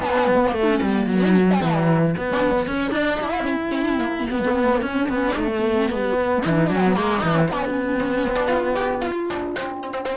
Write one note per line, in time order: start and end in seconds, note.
0.00 0.52 B3
0.52 0.79 A3
0.82 1.06 G3
1.06 1.60 F#3
1.61 2.15 E3
2.17 2.66 B3
2.66 2.91 C#4
2.91 3.18 D4
3.20 4.28 E4
4.30 4.81 B3
4.81 5.08 C#4
5.08 5.35 B3
5.36 5.90 A3
5.90 6.43 B3
6.45 6.69 E3
6.69 6.96 F#3
6.96 7.22 G#3
7.23 7.50 E3
7.50 9.11 B3